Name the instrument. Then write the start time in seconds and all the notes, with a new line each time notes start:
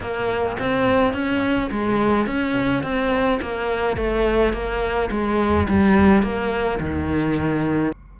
cello
0.00 A#3
0.58 C4
1.13 C#4
1.71 G#3
2.26 C#4
2.83 C4
3.41 A#3
3.96 A3
4.53 A#3
5.10 G#3
5.68 G3
6.22 A#3
6.80 D#3